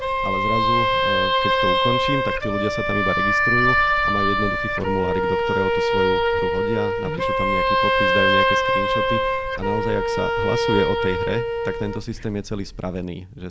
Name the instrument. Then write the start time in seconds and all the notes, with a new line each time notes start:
oboe
0.00 C5
2.41 D5
4.82 A#4
7.18 C5
9.61 A#4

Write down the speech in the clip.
Ale zrazu, e, keď to ukončím, tak tí ľudia sa tam iba registrujú a majú jednoduchý formulárik, do ktorého tú svoju hru hodia, mhm. napíšu tam nejaký popis, dajú nejaké screenshoty a naozaj, ak sa hlasuje o tej hre, tak tento systém je celý spravený, že